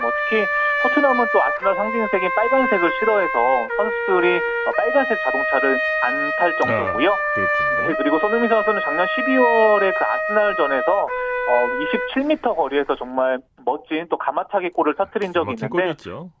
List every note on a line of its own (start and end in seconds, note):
0.00 1.58 D5
1.61 3.69 C5
3.69 4.73 A#4
4.73 6.83 D#5
6.85 7.90 D5
7.90 11.06 D#5
11.07 12.12 B4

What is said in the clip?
뭐 특히 토트넘은 또 아스날 상징색인 빨간색을 싫어해서 선수들이 어, 빨간색 자동차를 안 탈 정도고요. 아, 그렇군요. 네, 그리고 손흥민 선수는 작년 12월에 그 아스날전에서 어, 27m 거리에서 정말 멋진 또 가마차기 골을 터트린 적이 있는데, 골이었죠.